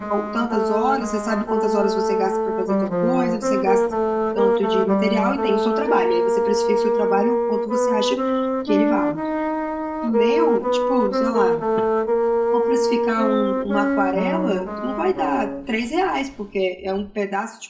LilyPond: \new Staff \with { instrumentName = "bassoon" } { \time 4/4 \tempo 4 = 123 gis4 a4 gis4 a4~ | a4. g8 f4 c'8 ais8 | a4 ais8 a8 g4 a4 | ais2.~ ais8. b16~ |
b8. c'4 d'4 dis'4~ dis'16~ | dis'8. ais4 b4 c'8 ais8 a16~ | a8. ais2~ ais16 c'4 | cis'4 fis4 gis4 cis4 | }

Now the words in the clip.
tantas horas, você sabe quantas horas você gasta pra fazer tua coisa, você gasta tanto de material e tem o seu trabalho. Aí você precifica o seu trabalho quanto você acha que ele vale. O meu, tipo, sei lá, vou precificar um, uma aquarela, não vai dar 3 reais, porque é um pedaço de